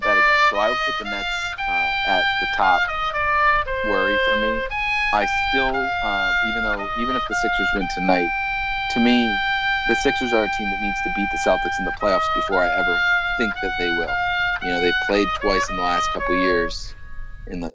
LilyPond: \new Staff \with { instrumentName = "oboe" } { \time 4/4 \tempo 4 = 115 d''4 dis''4 f''4 g''4~ | g''4 f''8 dis''8 d''4 c''4~ | c''4 gis''4 g''4 f''4~ | f''4 dis''4 f''4 g''4~ |
g''1~ | g''2. dis''4 | f''2 fis''4 f''4 | fis''4 dis''8 cis''8 dis''4 cis''4 | }